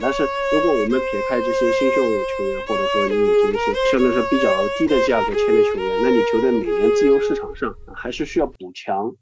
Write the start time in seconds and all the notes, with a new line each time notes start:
0.00 C#5
0.89 C5
2.66 C#5
3.10 G#4
3.54 A#4
3.74 C5
3.98 C#5
4.88 C5
5.09 A#4
5.33 G#4
5.77 A#4
6.63 G#4